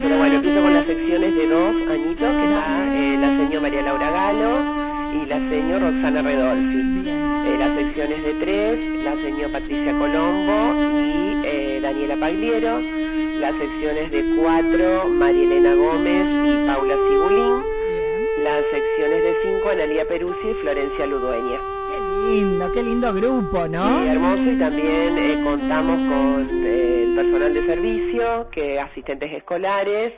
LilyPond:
\new Staff \with { instrumentName = "viola" } { \time 4/4 \tempo 4 = 68 cis'8 d'8 e'4. d'8 cis'4 | d'2 c'2 | d'4 dis'2 d'4~ | d'4 dis'2. |
e'4 f'4 d'4 g'4 | a'2. g'4~ | g'2. c'4 | d'4 c'4 f'2 | }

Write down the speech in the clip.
Pero bueno, empiezo con las secciones de dos añitos, que Dale. está eh, la señora María Laura Galo y la señora Roxana Redolfi. Bien. Eh, las secciones de tres, la señora Patricia Colombo y eh, Daniela Pagliero. Las secciones de cuatro, María Elena Gómez y Paula Sigulín. Bien. Las secciones de cinco, Analía Peruzzi y Florencia Ludueña. Qué lindo, qué lindo grupo, ¿no? Sí, hermoso y también eh, contamos con eh, el personal de servicio, que asistentes escolares,